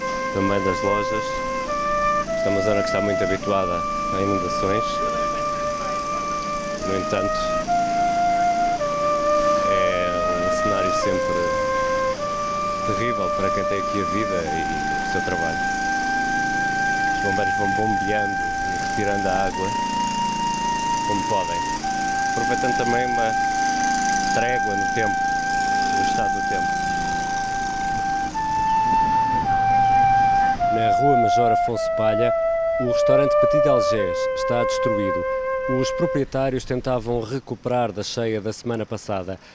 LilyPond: \new Staff \with { instrumentName = "flute" } { \time 4/4 \tempo 4 = 53 c''4. d''8 e''4 d''4~ | d''2 dis''8. f''4 d''16~ | d''8. dis''4 c''4 d''4~ d''16~ | d''8. g''2.~ g''16~ |
g''4~ g''16 ais''2 g''8.~ | g''1~ | g''4 a''4 g''4 f''4 | e''4 d''4 c''2 | }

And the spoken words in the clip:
também das lojas. Esta é uma zona que está muito habituada a inundações. No entanto, é um cenário sempre terrível para quem tem aqui a vida e o seu trabalho. Os bombeiros vão bombeando e retirando a água como podem, aproveitando também uma trégua no tempo, no estado do tempo. Na Rua Major Afonso Palha, o restaurante Petit Algés está destruído. Os proprietários tentavam recuperar da cheia da semana passada.